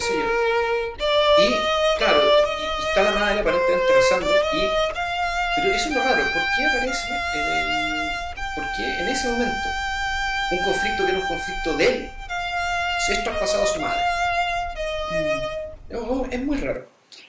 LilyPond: \new Staff \with { instrumentName = "violin" } { \time 4/4 \tempo 4 = 122 ais'2 d''4 dis''4 | d''4 dis''2 c''4~ | c''8 d''8 dis''4 f''2 | g''2 f''2~ |
f''4 g''2.~ | g''1~ | g''4 f''2 dis''4 | f''2 dis''2 | }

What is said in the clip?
sé yo. Y claro, y está la madre aparentemente rezando y pero eso es lo raro, ¿por qué aparece en el... ¿Por qué en ese momento un conflicto que era un conflicto de él se es traspasado a su madre? Mm. Es muy raro.